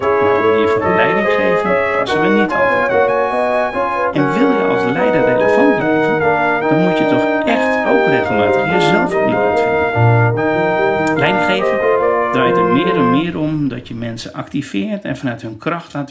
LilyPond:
<<
  \new Staff \with { instrumentName = "trumpet" } { \time 4/4 \tempo 4 = 145 cis''2 dis''2 | e''4 fis''4 gis''4 fis''8 gis''8~ | gis''2 fis''2~ | fis''4 gis''4 fis''4 f''4 |
g''2 gis''4 g''4 | f''2 dis''8 f''4.~ | f''4 g''2 f''4 | dis''4 d''4 c''2 | }
  \new Staff \with { instrumentName = "horn" } { \time 4/4 gis'4 cis''2 c''4 | cis''4 ais'4 cis''2 | dis''4 cis''8 b'8 ais'2 | b'2 ais'2~ |
ais'2 c''4 g'4 | c''4 f'4 ais'8 c''8 ais'4~ | ais'1 | c''4. ais'4. a'4 | }
  \new Staff \with { instrumentName = "trombone" } { \time 4/4 e'2 a'4 gis'4~ | gis'4 fis'4 f'4 fis'4~ | fis'4 f'4 cis'2 | dis'2. d'4 |
dis'1~ | dis'4 d'4 dis'2 | d'4 dis'2 d'4 | g'8 f'2.~ f'8 | }
  \new Staff \with { instrumentName = "tuba" } { \time 4/4 cis'4 a4 fis4 gis4 | cis'4 dis'4 cis'8 b8 ais4 | b4 cis'4 fis2 | b8 ais8 gis4 dis4 ais4 |
dis'4 d'4 c'4 ais4 | gis8 g8 gis8 f8 g8 gis8 ais4 | ais,4 dis8 f8 g8 dis8 ais4~ | ais8 a8 ais4 f2 | }
>>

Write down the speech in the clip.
maar de manier van leiding geven passen we niet altijd aan. En wil je als leider relevant blijven, dan moet je toch echt ook regelmatig jezelf opnieuw uitvinden. Leiding geven draait er meer en meer om dat je mensen activeert en vanuit hun kracht laat